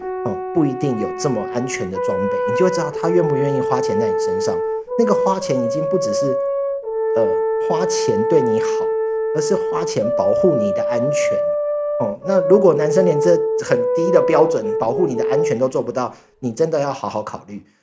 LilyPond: \new Staff \with { instrumentName = "horn" } { \time 4/4 \tempo 4 = 123 fis'1 | b'2 a'2~ | a'2 b'4 cis''4~ | cis''2 a'2~ |
a'1~ | a'8 d''2.~ d''8~ | d''4 cis''4 a'2 | b'2 a'8 gis'8 a'4 | }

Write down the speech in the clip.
哦不一定有这么安全的装备，你就会知道她愿不愿意花钱在你身上。那个花钱已经不只是呃花钱对你好，而是花钱保护你的安全哦。那如果男生连这很低的标准保护你的安全都做不到，你真的要好好考虑。